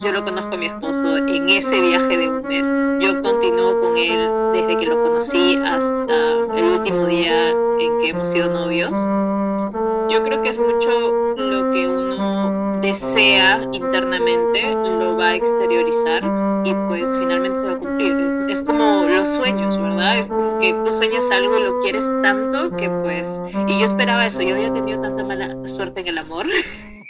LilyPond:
\new Staff \with { instrumentName = "bassoon" } { \time 4/4 \tempo 4 = 74 gis4 cis'4 c'4 cis'4 | ais4 a4 ais8 cis'8 c'8 ais8 | a8 f8 ais4 f4 g4 | a4 ais4 c'4 g4 |
c4 c'8 ais8 a4 ais4 | g4 c'4 cis'4 d'4 | g4 a4 b4 c'4 | f4 g4 c2 | }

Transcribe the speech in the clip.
Yo lo conozco a mi esposo en ese viaje de un mes. Yo continúo con él desde que lo conocí hasta el último día en que hemos sido novios. Yo creo que es mucho lo que uno desea internamente, lo va a exteriorizar y pues finalmente se va a cumplir. Es, como los sueños, ¿verdad? Es como que tú sueñas algo y lo quieres tanto que pues, y yo esperaba eso, yo había tenido tanta mala suerte en el amor